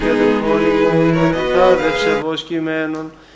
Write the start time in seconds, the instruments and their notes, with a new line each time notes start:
0.00 cello G#3, viola B3, violin D#4 G#4
0.43 viola D#4, violin G#4 B4
0.89 cello E3, viola E4
1.12 violin A#4 C#5
1.33 cello B3, viola F#4, violin B4 D#5
1.77 cello A#3, viola G#4, violin F5
2.00 cello G#3